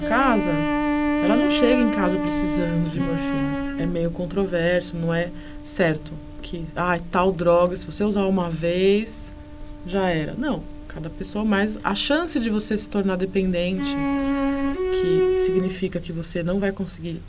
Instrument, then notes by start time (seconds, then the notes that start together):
viola
0.00 D4
2.98 C#4
3.95 D4
13.77 C#4
14.75 F#4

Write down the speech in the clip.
casa, ela não chega em casa precisando de morfina. É meio controverso, não é certo que ah, tal droga, se você usar uma vez, já era. Não, cada pessoa mais a chance de você se tornar dependente, que significa que você não vai conseguir